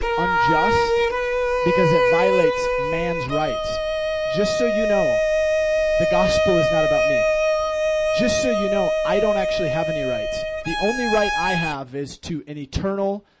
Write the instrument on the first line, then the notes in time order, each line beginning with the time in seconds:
violin
0.01 A#4
1.10 B4
3.29 D#5
10.64 G#5